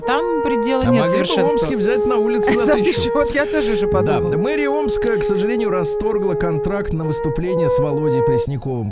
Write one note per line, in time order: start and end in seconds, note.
0.01 0.84 A#4
0.84 1.26 C5
1.28 1.67 A#4
1.67 2.93 G#4
2.93 3.35 A#4
3.38 7.00 G#4
7.00 7.42 A#4
7.46 7.88 B4
7.88 8.46 A#4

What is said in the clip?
там предела А нет могли бы в. Омске взять на улице за тысячу. Вот я тоже уже подумала. Да, мэрия Омска, к сожалению, расторгла контракт на выступление с Володей Пресняковым,